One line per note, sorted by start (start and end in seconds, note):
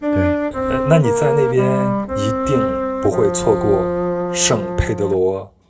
0.00 0.52 D4
0.53 1.02 C4
1.02 1.54 A#3
1.56 2.07 G3
2.07 3.10 C4
3.10 5.17 F3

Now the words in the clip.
对，呃，那你在那边一定不会错过圣佩德罗